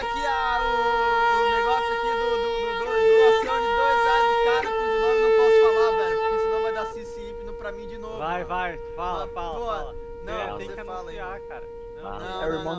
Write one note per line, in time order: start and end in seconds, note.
0.01 2.85 A#4
2.85 3.43 A4
3.47 4.62 A#4
4.64 6.91 A4
6.91 12.67 A#4